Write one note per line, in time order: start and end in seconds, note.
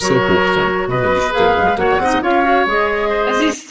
0.00 0.88 F#3
0.00 1.30 F#4
0.00 0.87 A#4
0.00 0.88 C#5
0.88 1.32 B3
0.88 1.79 B4
0.88 1.33 D#5
1.30 1.56 A#3
1.30 1.74 G#4
1.30 1.77 F5
1.56 1.77 G#3
1.77 1.98 A#3
1.77 1.99 F#4
1.77 2.01 C#5
1.77 2.22 F#5
1.98 2.21 C4
1.98 2.22 D#4
1.98 2.22 D#5
2.22 2.66 C#4
2.22 2.43 F4
2.22 3.09 C#5
2.22 2.67 F5
2.43 2.65 F#4
2.66 3.54 G#3
2.66 3.54 G#4
2.66 3.54 D#5
3.09 3.53 C5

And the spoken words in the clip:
sehr hoch dann, wenn die Studenten mit dabei sind. Es ist,